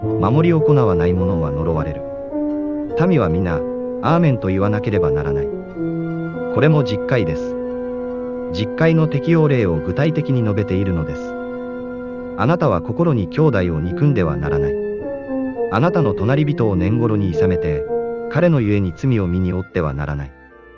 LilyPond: \new Staff \with { instrumentName = "tuba" } { \time 4/4 \tempo 4 = 104 a,4 a4 b4 cis'4 | d'4 ais4 b4 cis'4 | b8 a8 gis8 fis8 e4 b4~ | b1~ |
b1~ | b1 | f4 gis4 cis'8 c'8 ais8 gis8 | fis8 f8 dis4 a4 ais4 | }